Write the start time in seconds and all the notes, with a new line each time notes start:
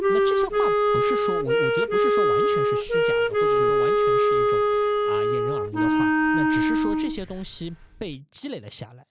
0.00 G4
0.50 G#4
1.45 A#4
1.88 G#4
2.89 A#4
3.31 G#4
5.72 D#4